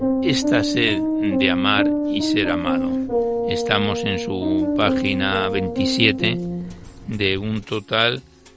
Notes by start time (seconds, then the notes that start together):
0.00 C4
0.41 D4
0.86 D#4
1.29 C4
1.75 D4
2.19 D#4
2.44 D4
2.63 C4
3.09 A#3
4.41 D#4
4.61 D4
4.86 C4
5.31 A#3
5.75 C4
6.19 F3